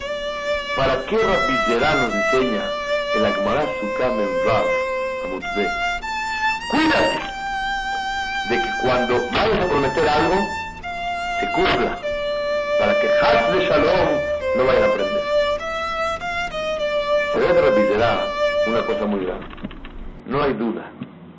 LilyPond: \new Staff \with { instrumentName = "violin" } { \time 4/4 \tempo 4 = 100 d''2 e''4 f''8 e''8 | d''2 c''2~ | c''4 f''4 a''4 ais''4 | g''1 |
a''2 f''2 | d''1 | c''4 d''4 e''4 f''8 dis''8 | d''4 c''4 d''2 | }